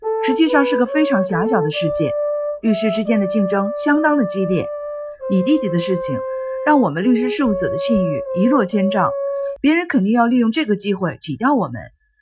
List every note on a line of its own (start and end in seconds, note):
0.02 0.45 A4
0.46 0.85 B4
0.85 1.29 C#5
1.29 1.73 A4
1.73 2.60 D5
2.63 3.05 E5
3.05 5.20 D5
5.20 6.93 C5
6.98 7.39 G#4
7.39 8.25 C#5
8.25 8.69 C5
8.70 9.56 C#5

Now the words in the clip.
实际上是个非常狭小的世界，律师之间的竞争相当的激烈。你弟弟的事情让我们律师事务所的信誉一落千丈，别人肯定要利用这个机会挤掉我们。